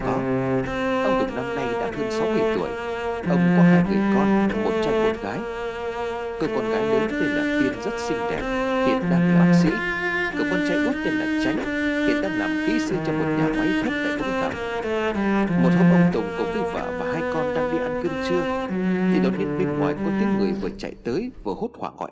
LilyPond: \new Staff \with { instrumentName = "cello" } { \time 4/4 \tempo 4 = 93 c4 c'4 ais4 a4 | ais4 f4 g4 a4 | ais2 a4 d'4 | ais4 c'4 f4 f'4 |
d'4 dis'4 d'4 dis'4 | dis4 dis'8 d'8 c'8 ais8 a8 g8 | f4 ais4 b2 | c'4 fis4 d4 g4 | }